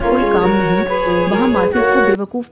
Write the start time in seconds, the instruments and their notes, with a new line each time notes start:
0.00 tuba A#3, cello C#4, saxophone F4, clarinet C#5
0.20 tuba G#3
0.41 tuba F#3, cello F#4, saxophone A#4
0.87 cello G#4, saxophone B4
1.05 tuba F3
1.29 tuba F#3, saxophone A#4
1.50 tuba G#3, saxophone B4
1.72 tuba A#3, cello F#4, saxophone C#5, clarinet F#5